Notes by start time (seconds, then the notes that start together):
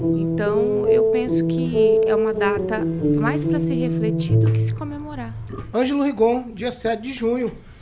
0.00 E3
0.44 G#3
0.83 A3
1.27 E3
1.72 A3
2.34 G#3
2.56 F#3
2.77 E3
3.00 D3
3.42 E3
4.29 A2